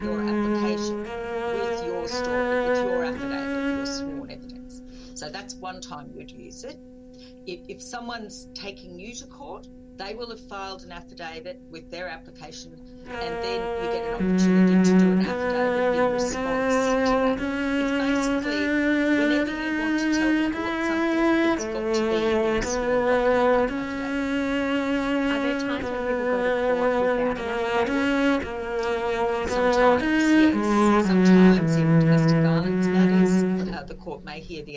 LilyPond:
\new Staff \with { instrumentName = "cello" } { \time 4/4 \tempo 4 = 57 gis4 ais4 b4 cis'4 | b1~ | b1~ | b8 ais4 fis4 b4 c'8~ |
c'8 cis'4 d'4 dis'4 e'8~ | e'8 a4 b4 cis'4.~ | cis'8 b4. ais8 cis'8 ais4 | b8 dis'8 gis8 fis8 e4 fis4 | }